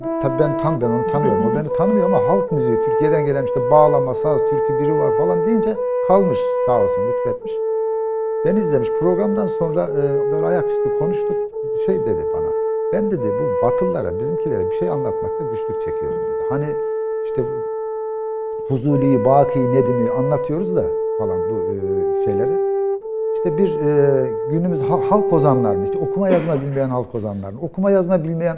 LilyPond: \new Staff \with { instrumentName = "horn" } { \time 4/4 \tempo 4 = 73 e'4 a'4 b'4 a'4 | b'4 a'2 b'4~ | b'4 a'2. | gis'2 a'2 |
b'4 a'2.~ | a'2. b'4~ | b'4 a'4. g'4. | a'2 g'2 | }